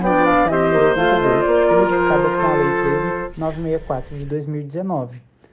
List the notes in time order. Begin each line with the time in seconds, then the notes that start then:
0.00 B3 D4 D5 G5
0.25 F5
0.47 C4 G4 C5 D#5
0.73 A#3
0.96 A3 F4 F5
1.20 D#5
1.42 A#3 D5
1.67 A#4
1.87 F3 C5
2.37 A4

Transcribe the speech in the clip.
Resolução nº 82 e modificada com a Lei 13964 de 2019.